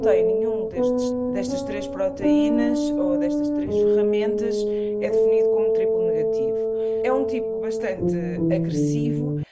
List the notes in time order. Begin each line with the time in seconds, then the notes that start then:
0.00 A3
0.76 B3
1.48 C#4
2.21 D4
3.66 G#3
5.08 A3
8.00 F3
8.37 E3
8.70 D3